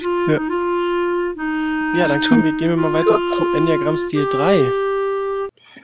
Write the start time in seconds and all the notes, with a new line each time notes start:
0.00 F4
0.34 D#4
0.49 F4
1.34 D#4
2.74 F4
4.13 G4